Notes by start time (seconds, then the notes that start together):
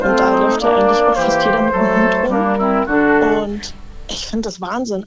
0.00 A3 C4 F4 C5
0.32 D#4
0.58 A#3 D4 D5
1.14 E3 G4 C5
1.71 F#3 A3 A4
2.27 G3 A#3 D4 A#4
2.57 C4 E4
2.86 D3 D4 F#4 A4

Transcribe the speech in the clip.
Und da läuft ja eigentlich auch fast jeder mit dem Hund rum. Und ich finde das Wahnsinn.